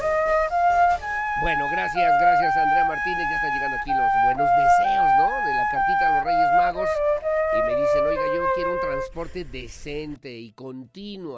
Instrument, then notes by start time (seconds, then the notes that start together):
flute
0.00 D#5
0.49 F5
1.00 G#5
1.94 F5
2.42 G5
2.89 G#5
3.87 G5
4.36 F5
4.83 G5
5.26 G#5
5.75 G5
6.24 F5
6.74 D#5
6.94 D5
7.22 D#5
7.70 D5
8.15 C5